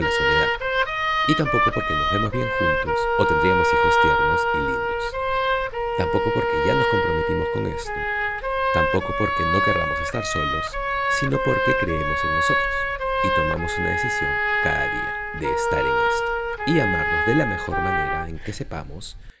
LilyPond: \new Staff \with { instrumentName = "oboe" } { \time 4/4 \tempo 4 = 105 ais'4 c''8 dis''4 d''8 dis''4 | c''4 ais'2.~ | ais'4 c''4 ais'2~ | ais'4.~ ais'16 gis'4 c''4 cis''16~ |
cis''4.~ cis''16 dis''4 cis''4 c''16~ | c''8. cis''2 c''4 gis'16~ | gis'2. ais'4~ | ais'4 gis'2 g'4 | }